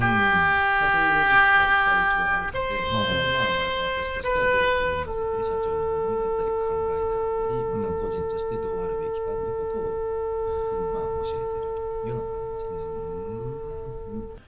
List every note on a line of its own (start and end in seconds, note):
0.00 2.52 G4
2.54 4.23 C5
4.23 5.06 B4
5.06 14.35 A4